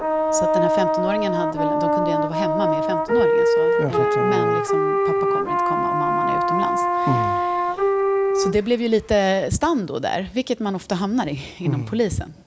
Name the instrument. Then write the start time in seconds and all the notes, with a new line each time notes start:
trombone
0.00 D#4
1.54 D4
2.31 D#4
3.08 A#4
3.92 G#4
4.66 G4
5.45 F4
7.77 G4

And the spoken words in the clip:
så att den här 15-åringen hade väl, de kunde ju ändå vara hemma med 15-åringen. Så, Jag fattar, men ja. liksom, pappa kommer inte komma och mamman är utomlands. Så det blev ju lite stand då där, vilket man ofta hamnar i inom polisen.